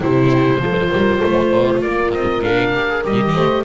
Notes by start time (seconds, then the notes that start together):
0.00 C3 E4 G4 C5
0.59 F3 F4 A4
0.89 G3 A#4
1.22 A3 C5
1.80 A#3 A#4 D5
2.13 C4 D#5
2.42 D4 F5
2.74 G4
2.89 G#4
3.04 G3 G4 D#5
3.34 A3 C5